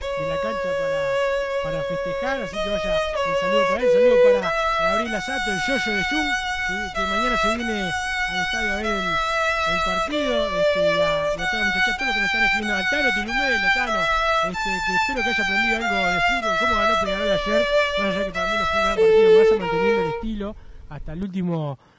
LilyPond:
\new Staff \with { instrumentName = "violin" } { \time 4/4 \tempo 4 = 95 cis''1 | dis''4 cis''4 b'4 e''4 | fis''2. e''4 | fis''2 e''2 |
d''2 fis''4 g''4 | fis''4 g''4 e''4 a''4 | g''4 f''4 e''4 d''4~ | d''4 e''4 a'4 ais'4 | }